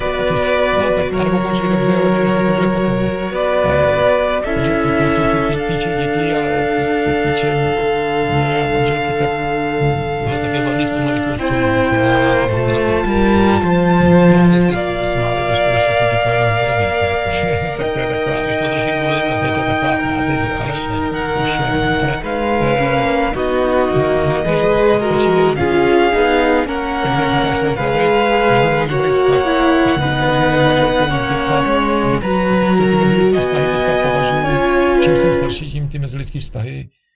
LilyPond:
<<
  \new Staff \with { instrumentName = "violin" } { \time 4/4 \tempo 4 = 54 d''4 cis''2 d''4 | e''4 f''2.~ | f''2~ f''16 g''4 a''8.~ | a''4~ a''16 f''2~ f''8. |
g''2. fis''4 | f''4 dis''2 f''4 | fis''4 f''4 fis''2~ | fis''4 ais''4 gis''2 | }
  \new Staff \with { instrumentName = "violin" } { \time 4/4 b'4 ais'2 b'4 | a'1~ | a'2~ a'16 c''4. ais'16~ | ais'16 c''4 d''2~ d''8. |
dis''2 ais'2 | b'4 fis'4 b'8 ais'8 gis'4 | ais'4 b'4 cis''4 b'4 | cis''4 b'8 ais'8 dis''4 cis''8 b'8 | }
  \new Staff \with { instrumentName = "viola" } { \time 4/4 fis'1 | e'4 d'2.~ | d'2~ d'16 e'4 f'8.~ | f'2~ f'16 ais'4.~ ais'16~ |
ais'2 dis'2~ | dis'8 cis'8 dis'4 gis'8 fis'8 f'8 dis'8 | cis'4 gis'4 fis'8 e'8 dis'4 | cis'4 fis'2 f'4 | }
  \new Staff \with { instrumentName = "cello" } { \time 4/4 b4 fis2 b4 | cis'4 d'2 d4~ | d4~ d16 d'4 c'8 ais8 a8 g16~ | g16 f4 ais2~ ais8. |
dis'2. dis4 | gis8 ais8 b8 ais8 gis4 cis'8 b8 | ais4 gis4 ais4 b4 | ais8 gis8 fis4 b4 cis'4 | }
>>